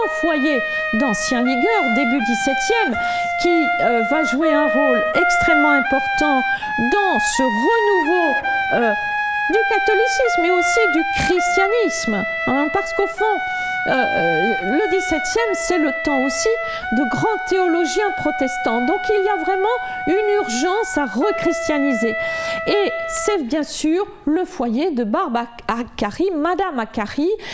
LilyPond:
\new Staff \with { instrumentName = "trumpet" } { \time 4/4 \tempo 4 = 82 dis''2 f''4 g''4 | f''2 dis''4 f''4 | g''4 gis''4 ais''4 gis''8 g''8 | gis''4 g''4 f''4 g''8 f''8 |
e''2 fis''4 g''4 | fis''4 e''2 fis''4~ | fis''1~ | fis''4 e''2. | }